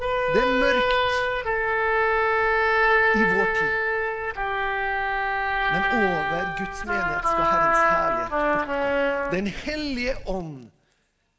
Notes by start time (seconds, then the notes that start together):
0.00 B4
1.44 A4
4.35 G4
6.86 F4
7.22 E4
8.30 D4
8.65 C#4